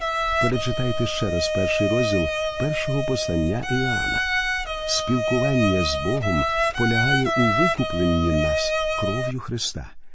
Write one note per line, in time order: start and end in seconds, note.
0.00 0.52 E5
0.53 3.62 D#5
3.62 4.65 F#5
4.65 6.20 D#5
6.22 6.73 E5
6.73 7.25 F#5
7.25 7.76 E5
7.77 9.31 D#5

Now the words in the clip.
Перечитайте ще раз перший розділ першого послання Іоанна. Спілкування з Богом полягає у викупленні нас кров'ю Христа